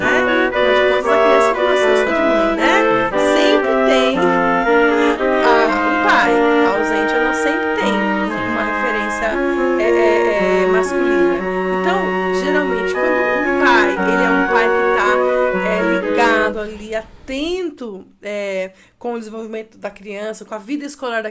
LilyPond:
<<
  \new Staff \with { instrumentName = "clarinet" } { \time 4/4 \tempo 4 = 116 b'8 cis''8 d''4 e''4 d''4 | e''4 c''4 d''4 e''4 | f''2 dis''4 f''4~ | f''4 g''2 ais''4 |
gis''2. ais''4~ | ais''4 gis''4 ais''2~ | ais''4 gis''2 fis''4~ | fis''4 dis''4 cis''4 b'4 | }
  \new Staff \with { instrumentName = "trumpet" } { \time 4/4 fis'4 b'4 cis''4 b'4~ | b'4 a'4 g'2 | a'4 ais'8 gis'8 g'4 c''4 | ais'1 |
c''2 cis''2~ | cis''1~ | cis''8 ais'8 dis''4 cis''8 b'8 ais'4 | cis''4. b'4 ais'8 gis'4 | }
  \new Staff \with { instrumentName = "viola" } { \time 4/4 d'8 e'8 fis'4 g'4 fis'4 | e'2 d'4 c'4~ | c'4 d'4 dis'2 | d'4 dis'2.~ |
dis'2 f'2 | fis'4 f'4 fis'2~ | fis'2 f'4 cis'4 | fis'2~ fis'8 e'8 dis'4 | }
  \new Staff \with { instrumentName = "bassoon" } { \time 4/4 b,4 b4 ais4 b8 a8 | gis4 a4 b4 c'4 | f4 ais4 c'8 ais8 gis4 | ais4 dis2 g4 |
gis2 cis'8 c'8 ais4 | fis4 cis'4 fis2~ | fis4 b4 cis'4 fis4 | ais4 b4 fis4 gis4 | }
>>